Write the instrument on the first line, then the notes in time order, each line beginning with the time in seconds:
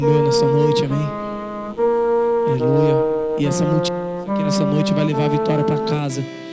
bassoon
0.00 A#3
0.89 G#3
1.76 A#3
2.57 D#3
3.42 F3
4.26 G3
5.10 A3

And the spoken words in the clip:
meu nessa noite, amém? Aleluia. E essa multidão aqui nessa noite vai levar a vitória para casa.